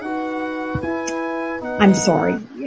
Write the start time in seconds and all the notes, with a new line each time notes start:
0.00 D#4 F#4 B4 F#5
0.81 E4 G#5
1.59 B3 D#4 F#5
2.01 A4